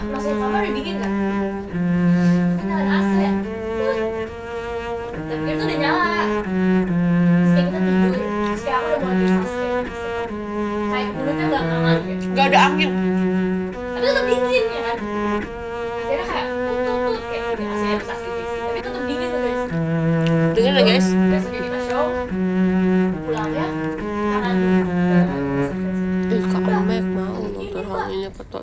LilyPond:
\new Staff \with { instrumentName = "cello" } { \time 4/4 \tempo 4 = 70 gis4 g4 f4 g4 | a4 ais4 dis4 gis8 fis8 | f4 fis8 gis8 ais8 fis8 b8 ais8 | gis4 dis8 e8 fis2 |
b4 ais8 gis8 ais4 b4 | ais8 gis8 ais4 b4 e4 | fis4 b4 fis4 dis4 | gis8 fis8 f8 cis8 fis2 | }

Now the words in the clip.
masuk ke kamar udah dingin kan kita nyalain AC tut kita pikir tuh udah nyala. Terus kayak kita tidur. Terus kayak aku udah mulai kayak sas kayak ini AC kok kayak mulutnya nggak ngangal gitu kayak. Gak ada angin. Tapi tetap dingin ya kan? Akhirnya kayak tut tut tut kayak ini AC-nya rusak di fiksi tapi tetap dingin tuh guys. Ya Itu, guys? Besoknya kita show. Pulangnya kita ngadu ke ini resepsionis Ih Kak Amek mau nonton hal ini foto